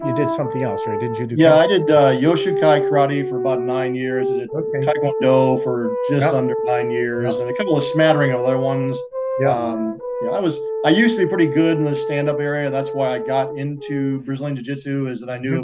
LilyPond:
\new Staff \with { instrumentName = "horn" } { \time 4/4 \tempo 4 = 135 e'4 a'2 b'4 | a'4 g'2 fis'4~ | fis'4 g'4 a'2~ | a'4 b'4 a'2 |
b'1~ | b'8 c''4 e'4 b'4 a'8~ | a'1~ | a'2. gis'4 | }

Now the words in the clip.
You did something else, right? Didn't you do? Yeah, I did uh, Yoshukai karate for about nine years. I did okay. Taekwondo for just yep. under nine years, yep. and a couple of smattering of other ones. Yeah. Um, yeah, I was. I used to be pretty good in the stand-up area. That's why I got into Brazilian Jiu-Jitsu. Is that I knew mm-hmm.